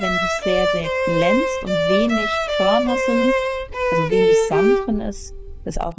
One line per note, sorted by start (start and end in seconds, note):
0.00 0.41 E5
0.41 0.82 D5
0.83 1.64 C5
1.66 2.07 D5
2.09 2.48 E5
2.48 2.86 D5
2.86 3.68 C5
3.73 4.09 B4
4.09 4.50 A4
4.51 4.91 G4